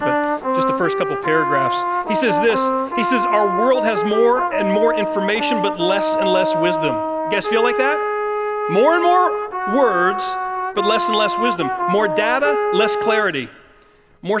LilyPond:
\new Staff \with { instrumentName = "trombone" } { \time 4/4 \tempo 4 = 145 d'4 c'4 g'4 f'4~ | f'4 dis'8 d'8 c'4 f'4~ | f'4 dis'8 gis'8 g'8 f'8 dis'4~ | dis'4 d'4 dis'2~ |
dis'2 gis'2~ | gis'2. fis'4~ | fis'2 f'2 | fis'8 f'8 dis'4 gis'2 | }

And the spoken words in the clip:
but just the first couple paragraphs. He says this He says, Our world has more and more information, but less and less wisdom. You guys feel like that? More and more words, but less and less wisdom. More data, less clarity. More